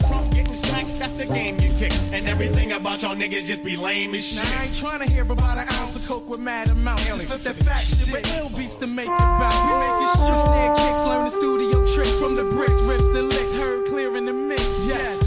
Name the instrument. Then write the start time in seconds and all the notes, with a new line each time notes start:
trombone
0.00 D4
9.05 F4
10.18 D4
11.32 G4